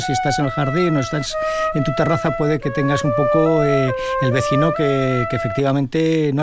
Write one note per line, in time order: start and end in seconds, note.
0.00 0.42 F#5
0.42 1.28 E5
1.29 1.72 D#5
1.72 2.58 E5
2.61 3.03 C#5
3.03 3.45 D5
3.45 3.87 E5
3.87 4.30 C5
4.30 4.73 D5
4.74 5.60 E5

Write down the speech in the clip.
Si estás en el jardín o estás en tu terraza puede que tengas un poco eh, el vecino que, que efectivamente no